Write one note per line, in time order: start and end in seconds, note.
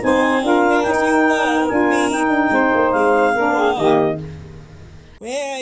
0.00 0.42 C4
0.00 0.41 D#4
0.00 0.44 C5
0.00 0.44 G#5
0.41 0.83 D4
0.41 0.82 F4
0.41 2.51 A#4
0.41 0.82 F5
0.82 1.65 D#4
0.82 1.68 D#4
0.82 1.66 G5
1.68 2.10 D4
1.68 2.09 F4
1.68 2.10 G#5
2.09 3.34 D#4
2.09 2.29 D#4
2.09 2.91 G5
2.29 2.49 D4
2.51 2.72 C4
2.51 3.34 C5
2.74 2.93 A#3
2.91 3.35 G#3
2.91 3.75 F5
3.34 3.77 A#3
3.34 3.76 D4
3.34 3.54 A#4
3.55 3.75 G#4
3.76 4.18 D#3
3.76 4.18 A#3
3.76 4.18 G4
3.76 4.17 D#5